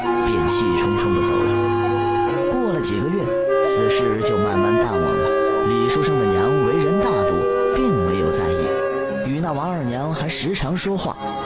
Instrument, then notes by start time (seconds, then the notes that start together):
clarinet
0.03 F4
3.46 G4
4.18 G#4
4.52 F4
4.89 G4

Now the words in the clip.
便气冲冲地走了。过了几个月，此事就慢慢淡忘了。李书生的娘为人大度，并没有在意，与那王二娘还时常说话。